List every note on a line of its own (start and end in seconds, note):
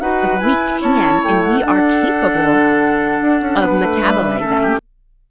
0.00 0.40 D#4
0.00 0.40 F#4
0.00 0.81 B4
0.00 0.39 F#5
0.39 1.60 E4
0.39 0.80 E4
0.39 0.79 G#5
0.80 1.20 C#4
0.80 1.59 C#5
0.80 1.23 A5
1.22 1.62 A3
1.22 1.42 G5
1.42 3.98 F#5
1.59 4.40 D4
1.59 2.41 D4
1.59 3.59 A4
2.41 3.21 D3
3.21 3.41 D4
3.41 3.60 C#4
3.60 3.80 B3
3.60 4.40 B4
3.82 4.01 A3
3.98 4.40 G3
3.98 4.78 E5
4.40 4.79 A3
4.40 4.79 C#4
4.40 4.60 A4
4.62 4.79 G4